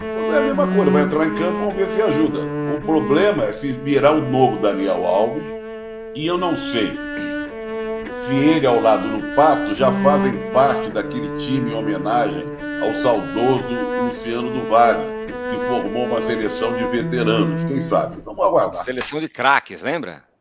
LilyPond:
\new Staff \with { instrumentName = "cello" } { \time 4/4 \tempo 4 = 106 a4 fis4 gis4 a4 | d4 gis4 a2~ | a2.~ a16 cis'8.~ | cis'16 d'4 a4 b4 cis'8.~ |
cis'16 d'4 g4 a4 d8.~ | d2~ d16 d'4 cis'8. | b4 a2 b4 | a4 b4 e2 | }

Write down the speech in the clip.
É a mesma coisa, vai entrar em campo, vamos ver se ajuda. O problema é se virar o novo Daniel Alves, e eu não sei se ele ao lado do Pato já fazem parte daquele time em homenagem ao saudoso Luciano do Vale, que formou uma seleção de veteranos. Quem sabe? Vamos aguardar. Seleção de craques, lembra?